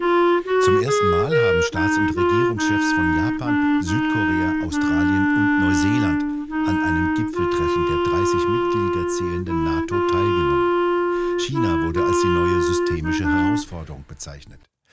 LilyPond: \new Staff \with { instrumentName = "clarinet" } { \time 4/4 \tempo 4 = 141 f'4 fis'4 gis'4 ais'4 | dis'4 f'4 dis'2 | d'4 dis'2 d'4~ | d'2.~ d'16 dis'8.~ |
dis'4~ dis'16 f'2~ f'8.~ | f'2~ f'16 e'4 f'8.~ | f'2. e'4 | f'2~ f'8 dis'8 d'4 | }